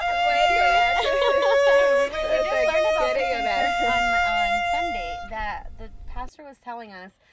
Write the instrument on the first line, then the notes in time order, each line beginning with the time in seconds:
violin
0.00 F5
1.04 C#5
2.12 D#5
3.18 F5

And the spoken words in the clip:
Wait, Dude, we, were, we just a learned about this in church on my- on Sunday that the pastor was telling us